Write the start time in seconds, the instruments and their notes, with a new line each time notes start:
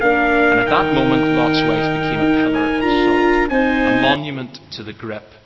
0.00 tuba A#3, viola D4, clarinet A#4, trumpet F5
0.66 tuba D#3, viola D#4, trumpet G5
2.18 tuba D#4
2.53 trumpet G#5
2.81 tuba D4, viola F4, trumpet A#5
3.49 tuba C4, viola D#4, clarinet C5, trumpet G#5